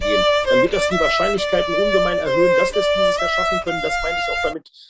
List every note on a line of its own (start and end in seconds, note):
0.01 0.44 D5
0.44 0.67 C5
0.72 0.90 D5
0.90 1.36 E5
1.37 2.25 D5
2.25 2.70 C5
2.73 3.17 D5
3.17 3.62 E5
3.67 4.54 F5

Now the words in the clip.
gehen, dann wird das die Wahrscheinlichkeiten ungemein erhöhen, dass wir es dieses Jahr schaffen können. Das meine ich auch damit,